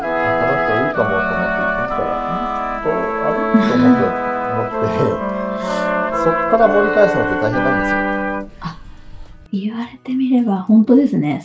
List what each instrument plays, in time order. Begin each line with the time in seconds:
0.00 bassoon E3, clarinet B3, oboe G#4, flute E5
0.92 bassoon F#3, clarinet A3, oboe F#4, flute D5
1.87 bassoon G#3, clarinet B3, oboe E4
2.82 bassoon A3, clarinet A3, flute C#5
3.75 bassoon G#3, clarinet B3, flute B4
4.69 bassoon A3, clarinet A3, flute C5
5.18 bassoon G3
5.60 bassoon F#3, oboe D4
6.10 bassoon E3, oboe E4
6.59 bassoon D3, clarinet D4, oboe F#4
7.51 bassoon G3, oboe G4, flute B4